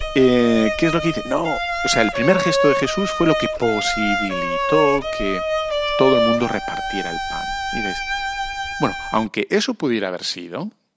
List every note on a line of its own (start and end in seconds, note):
0.00 1.43 D#5
1.44 2.13 F5
2.13 2.84 C#5
2.84 3.55 D#5
3.61 4.29 F5
4.29 5.00 C#5
5.01 5.70 D#5
5.70 6.40 D5
6.40 9.25 G5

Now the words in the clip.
eh, ¿qué es lo que dice? No, o sea, el primer gesto de Jesús fue lo que posibilitó que todo el mundo repartiera el pan. Y dices, bueno, aunque eso pudiera haber sido,